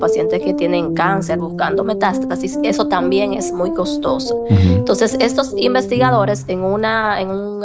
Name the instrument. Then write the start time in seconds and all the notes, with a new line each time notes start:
tuba
0.00 A3
0.40 D4
0.82 E3
1.29 F3
1.68 G3
2.10 C4
2.52 D4
2.97 C4
3.39 F4
3.62 E4
3.82 D4
4.05 C4
4.25 A#3
4.67 B3
5.10 C4
5.51 G3
5.95 C3